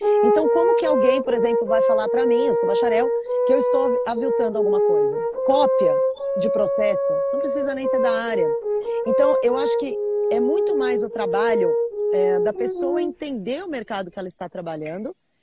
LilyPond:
\new Staff \with { instrumentName = "horn" } { \time 4/4 \tempo 4 = 146 gis'4 ais'4 c''4 ais'4 | c''4 ais'2. | b'2 ais'4 gis'4~ | gis'8 ais'8 c''2 cis''4~ |
cis''2. c''4 | ais'4 gis'8 ais'8 c''4 ais'4 | gis'2. ais'4~ | ais'4 gis'4. fis'8 f'4 | }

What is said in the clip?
Então, como que alguém, por exemplo, vai falar para mim, eu sou bacharel, que eu estou aviltando alguma coisa? Cópia de processo, não precisa nem ser da área. Então, eu acho que é muito mais o trabalho é, da pessoa entender o mercado que ela está trabalhando